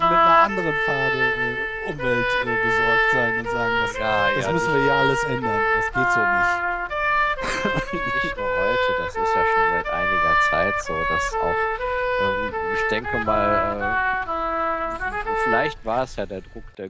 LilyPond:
\new Staff \with { instrumentName = "oboe" } { \time 4/4 \tempo 4 = 122 e'4 a'2. | b'4 a'2 ais'4 | c''4 ais'2 a'4 | f'2 d''4 c''4 |
cis''4 b'4. a'4. | d''2 cis''4 a'4 | b'4. a'4 gis'8 e'4 | fis'4 e'4. fis'16 gis'16 a'4 | }